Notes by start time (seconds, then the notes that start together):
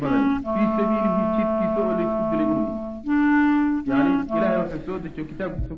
0.00 C#4
0.42 A3
3.04 D4
3.83 C#4
4.26 A3